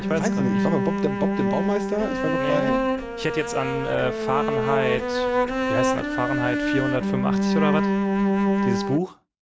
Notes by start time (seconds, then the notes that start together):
0.00 G3
1.99 C4
2.99 A#3
4.00 A3
4.99 B3
5.48 C4
6.00 D4
7.00 G3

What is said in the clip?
Ich weiß, Weiß es nicht. Ich war bei Bob, dem, Bob, dem Baumeister. Ich war noch Nee. bei, Ich hätte jetzt an äh, Fahrenheit, wie heißt denn das? Fahrenheit 485 oder was? Dieses Buch?